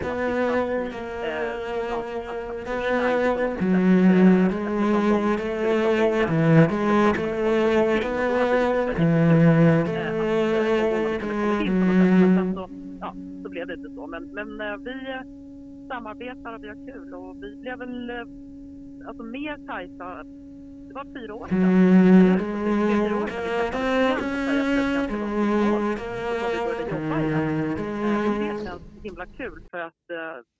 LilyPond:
\new Staff \with { instrumentName = "cello" } { \time 4/4 \tempo 4 = 67 b4 ais2 b4 | fis4 gis4 a4 e8 gis8 | a4 b4 e4 a4~ | a8 gis8 fis4 cis'2~ |
cis'1~ | cis'1 | fis4 gis4 ais8 c'8 cis'4 | gis4 ais4 dis4 gis4 | }